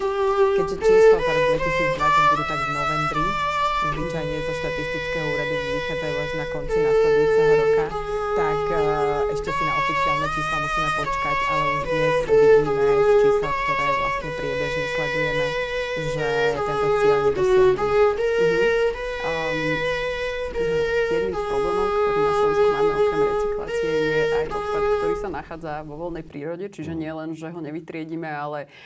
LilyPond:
\new Staff \with { instrumentName = "viola" } { \time 4/4 \tempo 4 = 76 g'4 a'8 b'8 c''8 d''8 e''4 | d''4 b'2.~ | b'8 a'4. gis'2 | cis''4 dis''4 cis''4 b'8 a'8 |
gis'4 cis''4 b'2~ | b'8 ais'8 gis'4 fis'8 gis'8 ais'4 | b'2 ais'4 gis'4~ | gis'2 ais'4 gis'4 | }